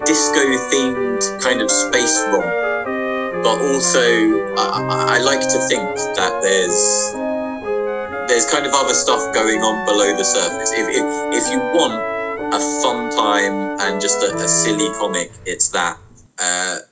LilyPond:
<<
  \new Staff \with { instrumentName = "trumpet" } { \time 4/4 \tempo 4 = 126 d''2. dis''8 f''8 | g''4 f''4 dis''4 d''4~ | d''2 c''4 g''4 | f''8 g''8 gis''2.~ |
gis''8 fis''8 f''2 fis''4 | a''4 g''2 fis''4 | g''4 e''4 fis''2~ | fis''4 e''4 d''4 cis''4 | }
  \new Staff \with { instrumentName = "horn" } { \time 4/4 a'4 b'2 c''4 | ais'8 c''8 d''4 c''2~ | c''4 b'4 g'4 c''4 | gis'4 cis''4 c''4 dis''4 |
c''4 cis''2.~ | cis''4 d''4 a'2 | b'4 a'2.~ | a'4 b'4 a'8 gis'8 a'4 | }
  \new Staff \with { instrumentName = "trombone" } { \time 4/4 fis'2 g'2~ | g'8 a'8 ais'8 gis'8 g'4 gis'4 | f'8 gis'8 g'8 f'8 dis'2 | d'8 dis'8 f'8 g'8 gis'4 dis'4 |
gis'2. cis'4 | fis'2 e'4 d'4~ | d'4 e'4 d'2~ | d'4. b8 e'2 | }
  \new Staff \with { instrumentName = "tuba" } { \time 4/4 d'4 b4 g4 c'8 d'8 | dis'4 ais4 c'4 f4~ | f4 g4 c4 c'4 | cis'4 ais4 gis4 c'4 |
gis4 cis'4. b8 a8 gis8 | fis4 b4 cis'4 d'4 | b4 cis'4 d'2~ | d'4 gis4 e4 a4 | }
>>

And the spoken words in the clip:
disco themed kind of space romp. But also, I, I like to think that there's there's kind of other stuff going on below the surface. If if, if you want a fun time and just a, a silly comic, it's that. Uh,